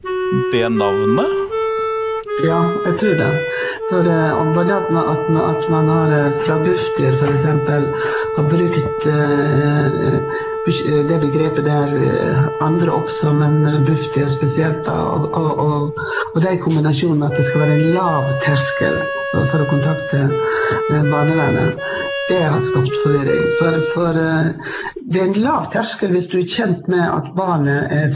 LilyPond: \new Staff \with { instrumentName = "clarinet" } { \time 4/4 \tempo 4 = 80 fis'4 g'4 a'4 gis'4 | b'4 a'2.~ | a'1~ | a'1~ |
a'1~ | a'2. b'4 | cis''2. a'4 | b'4 cis''4 fis'8 gis'8 ais'4 | }